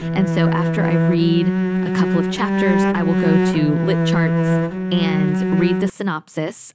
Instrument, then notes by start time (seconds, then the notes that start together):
cello
0.00 E3
1.17 F#3
2.36 G3
2.95 F#3
3.56 E3
4.70 F#3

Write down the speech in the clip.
And so after I read a couple of chapters, I will go to lit charts and read the synopsis.